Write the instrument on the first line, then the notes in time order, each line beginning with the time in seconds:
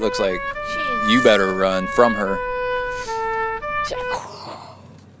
oboe
0.00 B4
0.29 C#5
0.54 D5
1.70 C#5
2.25 B4
3.06 A4
3.61 D5
3.92 B4